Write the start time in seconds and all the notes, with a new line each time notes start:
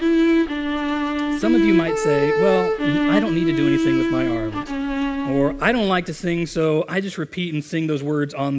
0.00 E4
0.48 D4
1.41 E4
1.86 A4
2.78 D4
3.24 E4
4.53 D4
4.67 C#4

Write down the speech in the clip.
Some of you might say, well, I don't need to do anything with my arms. Or I don't like to sing, so I just repeat and sing those words on